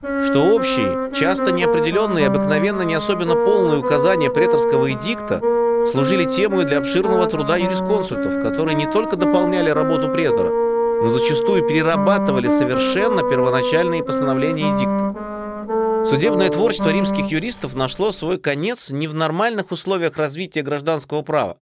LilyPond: \new Staff \with { instrumentName = "bassoon" } { \time 4/4 \tempo 4 = 111 cis'4 c'4 cis'8 c'8 ais8 gis8 | g4 gis4 ais4 b4 | ais4 gis4 ais4 c'4 | cis'4 a8 gis8 fis4 cis'4 |
dis'4 d'4 c'4 ais4~ | ais2 g4 d'8 c'8 | b2 c'4 g4 | gis4 a4 d4 g4 | }